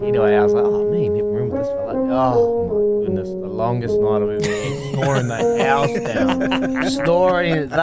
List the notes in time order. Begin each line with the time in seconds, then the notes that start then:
0.00 G#3
1.51 C#4
1.92 C4
2.31 A#3
2.69 G#3
3.05 F#3
3.86 G#3
4.63 C#3
5.38 A#3
6.18 C4
6.93 C#4